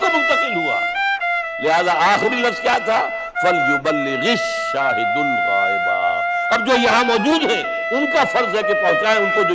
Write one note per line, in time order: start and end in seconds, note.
0.00 0.47 E5
0.47 0.94 F5
0.94 1.18 G5
1.20 1.43 F5
1.43 3.33 E5
3.34 3.82 F5
3.84 4.79 E5
4.79 6.69 F5
6.69 7.16 G5
7.16 7.40 G#5
7.40 7.63 F#5
7.63 8.58 E5
8.61 9.05 D#5
9.05 9.52 E5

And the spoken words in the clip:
کو منتقل ہوا۔ لہذا آخری لفظ کیا تھا؟ فل شاہد الغائبا۔ اب جو یہاں موجود ہیں، ان کا فرض ہے کہ پہنچائیں ان کو جو